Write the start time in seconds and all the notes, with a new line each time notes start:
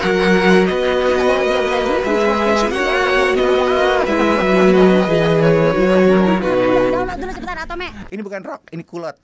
0.00 F#3 F#4 A#4 F#5
0.65 B3 B4 D#5
1.36 A#3
2.03 G#3 G#4 E5
2.70 A#3 F#4 C#5 F#5
3.35 B3 B4 D#5
3.73 A#3
4.06 G#3 E4 E5
4.38 F#3 F#4
4.75 D#5
5.06 E3 G#4
5.41 C#5
5.72 F#3 F#4
6.09 A#4
6.25 E4
6.40 B2 D#4 F#4 B4